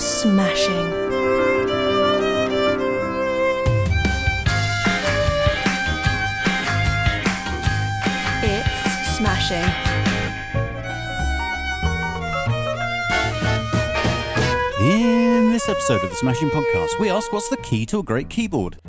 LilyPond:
\new Staff \with { instrumentName = "violin" } { \time 4/4 \tempo 4 = 108 d''2 c''4 d''4 | dis''8 d''8 c''2 g''4 | f''4 d''4 g''2 | f''4 g''2.~ |
g''2.~ g''8 fis''8~ | fis''2 f''8 dis''8 f''4 | dis''2 b'8 cis''8 b'4 | cis''4 ais'2. | }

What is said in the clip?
smashing. It's smashing. This episode of the Smashing Podcast, we ask what's the key to a great keyboard?